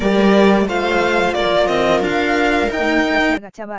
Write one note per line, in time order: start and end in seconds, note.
0.00 0.67 G3
0.00 0.68 G4
0.00 0.67 A#4
0.00 0.67 D5
0.67 1.34 A3
0.67 2.69 F4
0.67 1.35 C5
0.67 1.33 F5
1.33 1.68 A#3
1.33 3.37 A#4
1.33 1.66 D5
1.66 2.00 C4
1.66 2.00 D#5
2.00 2.68 D4
2.00 2.71 F5
2.69 3.37 D#4
2.69 3.37 G5